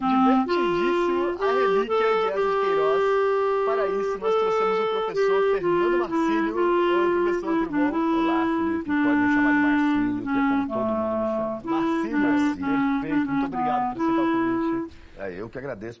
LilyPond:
\new Staff \with { instrumentName = "clarinet" } { \time 4/4 \tempo 4 = 129 c'4 f'2 g'4 | a'4 g'2.~ | g'4 a'2 g'4 | f'4 e'4 f'2 |
e'8 d'8 e'2 d'4~ | d'2 cis'4 a4~ | a4 e'4 d'4 cis'4 | d'8 cis'8 b4 e'2 | }